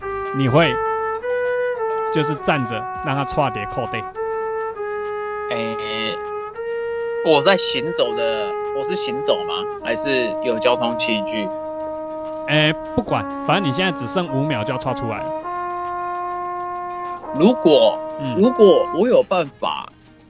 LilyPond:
\new Staff \with { instrumentName = "trombone" } { \time 4/4 \tempo 4 = 101 g'4 a'4 b'4 a'4 | fis'2. a'4 | gis'2. ais'4~ | ais'4. gis'2~ gis'8~ |
gis'8 dis'2.~ dis'8~ | dis'2 cis'2 | dis'4 cis'8 dis'8 f'2~ | f'4 dis'2 f'4 | }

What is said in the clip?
你会就是站着让他踹碟扣背？哎，我在行走的，我是行走吗？还是有交通器具？哎、不管，反正你现在只剩五秒就要踹出来了。如果嗯，如果我有办法，